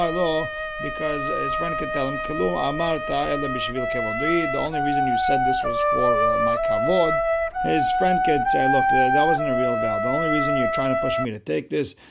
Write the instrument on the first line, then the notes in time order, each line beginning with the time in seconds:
flute
0.00 D#5
3.74 E5
4.70 F#5
5.63 D5
6.55 E5
7.52 F#5
8.44 G5
9.37 E5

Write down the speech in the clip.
Because his friend could tell him, The only reason you said this was for uh, my kavod. His friend could say, Look, that wasn't a real vow. The only reason you're trying to push me to take this